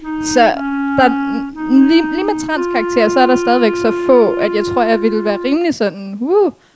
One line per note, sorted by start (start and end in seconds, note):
0.00 0.51 D#4
0.52 1.52 C#4
1.52 2.53 D#4
2.53 5.58 F4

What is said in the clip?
så der, lige, lige med transkarakterer, så er der stadigvæk så få, at jeg tror, jeg ville være rimelig sådan, uh,